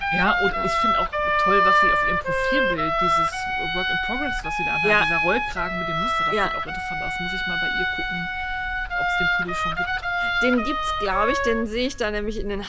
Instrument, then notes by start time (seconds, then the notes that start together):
oboe
0.00 G5
0.26 F5
0.52 E5
1.12 D5
2.24 C5
2.77 E5
3.31 F#5
4.43 G#5
5.55 E5
6.66 F#5
8.89 F5
9.47 D#5
9.76 F5
9.86 F#5
10.02 F5
10.56 D#5
11.09 C#5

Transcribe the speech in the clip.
Ja, und Ja. ich finde auch toll, was sie auf ihrem Profilbild, dieses Work in Progress, was sie da anhat, Ja. dieser Rollkragen mit dem Muster, das Ja. sieht auch interessant aus. Muss ich mal bei ihr gucken, ob es den Pulli schon gibt. Den gibt's, glaube ich, den sehe ich da nämlich in den